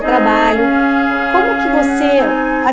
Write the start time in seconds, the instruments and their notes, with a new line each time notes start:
0.00 bassoon C4, clarinet D#4, oboe G#4, flute D#5
0.53 bassoon C#4, clarinet C#4, flute F5
1.08 bassoon C#3
1.62 bassoon C#4
1.87 flute F#5
2.15 bassoon C4, clarinet D#4, flute G#5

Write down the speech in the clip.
trabalho. Como que você, a